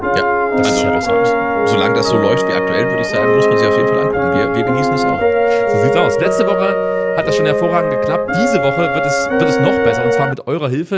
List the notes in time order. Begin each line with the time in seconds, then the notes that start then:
0.00 C#4 F4 G#4 F5
0.50 C4 D#4
1.03 A#3 C#4 A#4
1.55 G#3
2.04 F#3 D#5
3.09 G#3 C4 G#4
4.12 C#4 F5
4.66 C4 F4
5.17 A#3 A#4 C#5
5.65 G#3
6.19 F#3 D#5
7.23 G#3 G#4 C5
8.27 C#4 C#5 F5
9.29 C4 A#4 F#5
9.83 A#3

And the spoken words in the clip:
Ja. Das ist herausragend. Solange das so läuft wie aktuell, würde ich sagen, muss man sich auf jeden Fall angucken. Wir, wir genießen es auch. So sieht's aus. Letzte Woche hat das schon hervorragend geklappt. Diese Woche wird es, wird es noch besser und zwar mit eurer Hilfe.